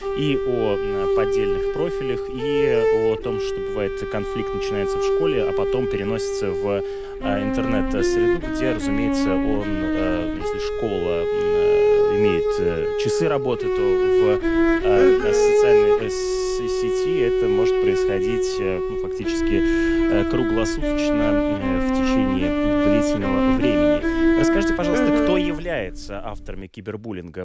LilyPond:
\new Staff \with { instrumentName = "viola" } { \time 4/4 \tempo 4 = 75 g'2. a'4 | g'1~ | g'4 c'4 f'8 dis'8 cis'4 | dis'4 gis'2.~ |
gis'4 fis'4 e'8 fis'8 gis'4 | fis'1 | e'2 d'4 c'4 | d'4 c'8 d'8 e'4 d'4 | }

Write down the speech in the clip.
И о поддельных профилях и о том, что бывает конфликт начинается в школе, а потом переносится в а, интернет-среду, где, разумеется, он, э, ну, если школа э, имеет э, часы работы, то в социальной сети это может происходить ну, фактически круглосуточно в течение длительного времени. Расскажите, пожалуйста, кто является авторами кибербуллинга?